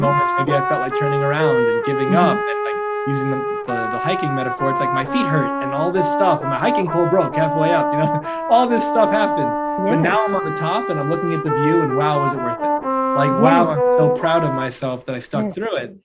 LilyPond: \new Staff \with { instrumentName = "trombone" } { \time 4/4 \tempo 4 = 131 f'4 fis'4 gis'4 ais'4 | gis'1 | fis'2 f'4 cis'4~ | cis'4 d'4 e'8 d'8 e'4 |
d'2 e'4 d'4~ | d'2 g'2~ | g'4 a'4 g'8 f'8 e'8 d'8 | c'2 b4 e'4 | }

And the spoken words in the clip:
moments maybe I felt like turning around and giving Mhm. up and like using the, the the hiking metaphor, it's like my feet hurt and all this stuff, and my hiking pole broke halfway up, you know, all this stuff happened. Yeah. But now I'm on the top and I'm looking at the view and wow, was it worth it? Like, wow, I'm so proud of myself that I stuck Yes. through it.